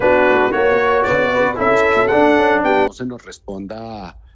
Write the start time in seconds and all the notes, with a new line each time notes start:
0.00 B3 D4 F#4 B4
0.51 A#3 F#4 C#5
1.02 B3 D5
1.33 B4
1.55 C#4 E4 A4 E5
2.07 D4 F#5
2.37 C#4
2.63 B3 G4 G5